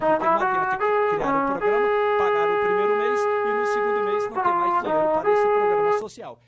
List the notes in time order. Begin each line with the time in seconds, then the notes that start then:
0.00 D#4
0.20 E4
0.40 F#4
0.80 G#4
1.22 C#4
1.60 G#4
4.35 F#4
4.44 F4
4.84 D#4
5.23 G#4